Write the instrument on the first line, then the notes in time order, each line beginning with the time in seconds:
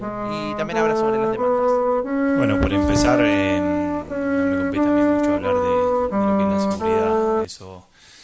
bassoon
0.00 G#3
0.71 A3
1.35 B3
2.03 C#4
2.69 D4
4.09 C#4
4.73 D4
5.41 B3
6.10 G3
6.78 A3